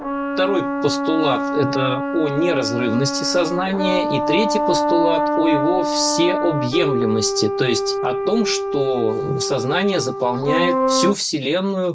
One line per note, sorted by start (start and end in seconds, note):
0.00 3.70 C#4
3.77 6.71 D4
6.71 10.41 G4
10.44 11.13 C4